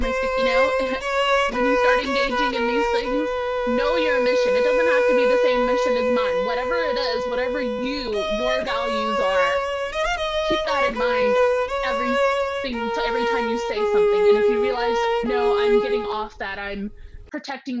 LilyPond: \new Staff \with { instrumentName = "violin" } { \time 4/4 \tempo 4 = 118 c''2 cis''4 b'4 | cis''8 b'8 ais'4 b'2~ | b'1~ | b'1 |
dis''4 cis''2~ cis''8 dis''16 f''16 | dis''4 cis''8 b'4. cis''4~ | cis''4 ais'2 gis'4~ | gis'4 ais'4 gis'2 | }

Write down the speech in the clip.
my sticky note, when you start engaging in these things, know your mission. It doesn't have to be the same mission as mine. Whatever it is, whatever you, your values are, keep that in mind every thing every time you say something. And if you realize, no, I'm getting off that, I'm protecting